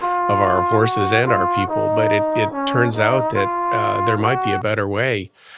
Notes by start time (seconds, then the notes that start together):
0.00 F4
0.81 F#4
1.26 F4
1.68 D#4
2.51 C#4
2.93 D#4
3.34 F4
4.21 F#4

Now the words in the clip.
of our horses and our people. But it it turns out that uh, there might be a better way,